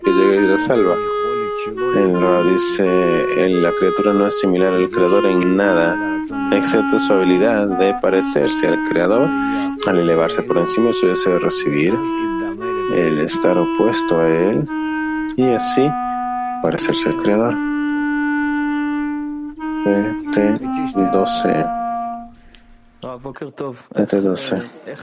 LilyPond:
\new Staff \with { instrumentName = "clarinet" } { \time 4/4 \tempo 4 = 86 f'8 dis'8 gis'4. fis'8 f'4 | fis'4 gis'4. fis'8 f'4 | dis'4 cis'2 b8 cis'8 | dis'4 cis'4 gis'4 fis'4~ |
fis'4 e'4 fis'4 e'4~ | e'4 dis'4 b2 | e'4 d'2. | dis'4 d'8 c'8 ais2 | }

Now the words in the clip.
que llega y lo salva. El Ra dice, la criatura no es similar al creador en nada, excepto su habilidad de parecerse al creador al elevarse por encima de su deseo de recibir, el estar opuesto a él y así parecerse al creador. PT 12 12.